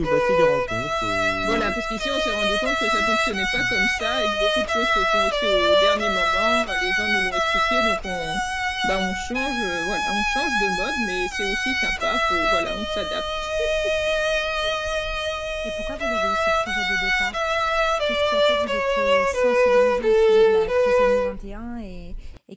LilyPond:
\new Staff \with { instrumentName = "violin" } { \time 4/4 \tempo 4 = 90 b'4 e''2 dis''4 | e''4 fis''4 dis''4 e''4 | d''4 e''4 fis''4 e''4 | fis''2 gis''2~ |
gis''4 fis''4 e''4 dis''4~ | dis''1 | e''4 fis''4 e''4 d''4 | cis''4 b'4 a'4 b'4 | }